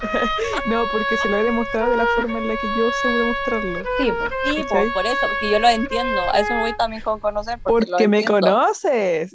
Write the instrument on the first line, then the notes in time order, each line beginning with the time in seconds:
oboe
0.00 D#5
0.42 C#5
1.79 A#4
2.27 C#5
3.84 B4
4.06 A#4
4.30 C5
4.55 C#5
5.89 C5
6.33 G#4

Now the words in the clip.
No, porque se lo he demostrado de la forma en la que yo sé demostrarlo. Sí, po. Sí, por, eso, porque yo lo entiendo. A eso voy también con conocer. Porque, me conoces.